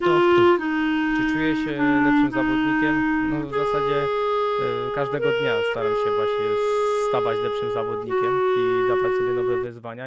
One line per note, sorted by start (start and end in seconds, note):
0.00 0.58 F4
0.58 1.74 D#4
1.75 2.29 D4
2.29 3.45 D#4
3.50 5.18 G#4
5.18 5.76 A#4
5.77 8.07 G#4
8.07 9.66 F#4